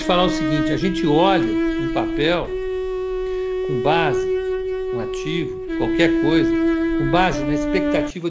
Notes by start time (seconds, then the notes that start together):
0.00 D#4
0.80 E4
2.45 F#4
5.68 E4
7.31 D4